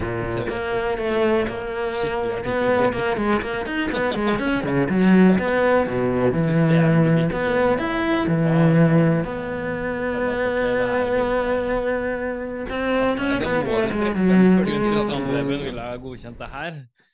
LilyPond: \new Staff \with { instrumentName = "cello" } { \time 4/4 \tempo 4 = 123 ais,4 ais4 a4 ais4~ | ais4 b4 ais8 gis8 ais8 dis'8 | b8 gis8 cis'8 cis8 fis4 b4 | b,4 e2 b4 |
e'4 e2 b4~ | b1~ | b2 c'4 cis'8 b8 | a8 gis8 fis4 gis4 cis4 | }